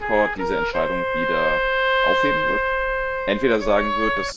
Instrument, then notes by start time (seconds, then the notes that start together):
oboe
0.00 G#4
0.38 A#4
0.73 C5
3.60 C#5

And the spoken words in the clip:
Court diese Entscheidung wieder aufheben wird. Entweder sagen wird, das